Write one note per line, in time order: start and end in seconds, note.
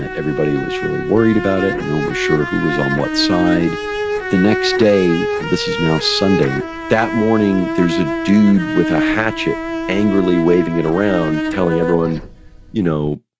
0.00 1.17 F#4
1.17 1.77 F4
1.80 2.09 G#4
2.09 2.38 F#4
2.38 2.98 F4
3.00 3.60 D#4
3.60 4.19 G#4
4.19 4.79 F#4
4.81 5.41 G#4
5.41 5.99 A#4
5.99 6.44 G#4
6.46 6.60 F#4
6.60 8.55 E4
8.55 9.15 D#4
9.16 10.93 E4
10.93 11.53 D#4
11.55 12.15 B3